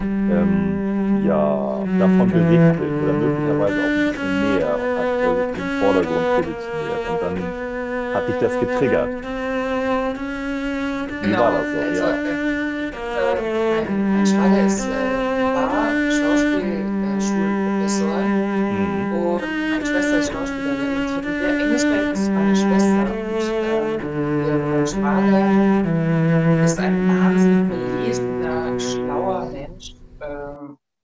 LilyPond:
\new Staff \with { instrumentName = "cello" } { \time 4/4 \tempo 4 = 65 g2 fis8 e8 d4 | d'8 cis'8 b4 cis'8 b8 ais4 | b2 c'4 cis'4 | d'2 ais8 a8 g4 |
c'4 d'4 g2~ | g4 dis'8 d'8 cis'4 d'4 | g4 a4 d4 g4 | e4 fis4 b,2 | }